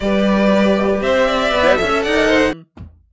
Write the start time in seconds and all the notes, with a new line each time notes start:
0.00 G3 G4 B4 D5
1.01 C4 C5 E5
1.27 D5
1.51 B3 B4
1.75 A4 E5
1.81 C#4
2.02 D#4 D5 F#5
2.26 C5